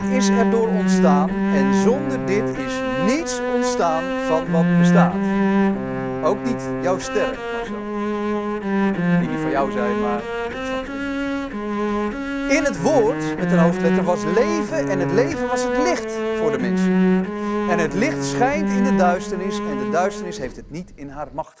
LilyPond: \new Staff \with { instrumentName = "cello" } { \time 4/4 \tempo 4 = 94 g4 fis4 g4 c4 | c'4 b4 c'4 f4 | g4 c2 c'8 ais8 | gis4. g8 f8 dis8 gis4 |
ais8 c'8 cis'4 gis4 cis'4 | cis8 dis8 f8 fis8 gis4 cis4 | b4 a4 fis4 gis4 | cis4 g4 gis2 | }